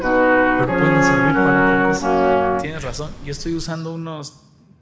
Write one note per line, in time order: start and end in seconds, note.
0.00 0.66 B2
0.00 0.67 D#4
0.00 0.66 F#4
0.00 0.66 B4
0.66 1.33 F3
0.66 1.99 C#4
0.66 1.32 G#4
0.66 1.32 C#5
1.33 2.01 F#3
1.33 1.99 F#4
1.33 1.99 A#4
1.99 2.67 F#2
1.99 2.65 A#3
1.99 2.65 C#4
1.99 2.66 F#4